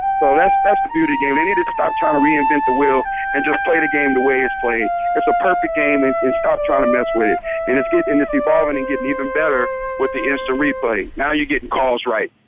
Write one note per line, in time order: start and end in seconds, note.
0.00 0.87 G5
0.88 1.74 A#5
1.74 3.04 A5
3.04 4.78 G5
4.78 5.65 F5
5.65 6.52 E5
6.56 6.97 D5
6.97 7.18 E5
7.18 7.40 F5
7.42 8.27 E5
8.27 8.71 D5
8.71 10.89 C5